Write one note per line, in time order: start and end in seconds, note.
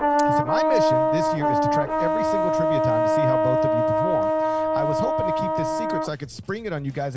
0.00 0.46 D4
0.46 1.39 D#4
1.39 1.86 D4
1.87 6.08 D#4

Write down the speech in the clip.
He said, My mission this year is to track every single trivia time to see how both of you perform. I was hoping to keep this secret so I could spring it on you guys